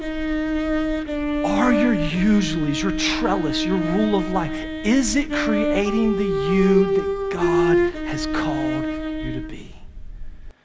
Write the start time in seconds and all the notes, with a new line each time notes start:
0.00 D#4
1.06 D4
2.14 D#4
5.29 D4
5.83 G4
7.38 F4
7.93 D#4